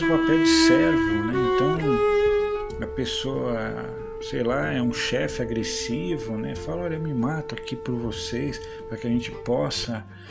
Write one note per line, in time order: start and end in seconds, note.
0.00 1.31 E4
1.31 1.76 F#4
1.80 2.69 G#4
2.69 9.85 A4